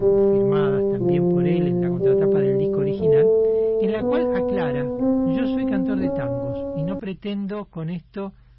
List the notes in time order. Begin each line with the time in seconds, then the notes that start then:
0.00 G3
0.99 F3
1.99 G3
2.99 A3
4.00 B3
4.99 C4
6.00 C#4